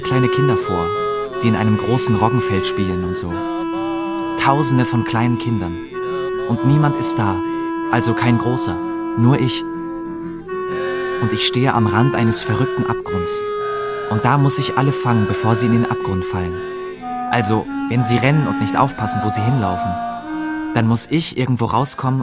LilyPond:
\new Staff \with { instrumentName = "clarinet" } { \time 4/4 \tempo 4 = 92 fis'4 gis'4 fis'2~ | fis'4 e'2.~ | e'4 fis'4 e'2~ | e'1 |
fis'2 f'4 fis'4 | gis'2 fis'2~ | fis'2 b4 cis'8 b8 | cis'4 b4 ais4 dis'4 | }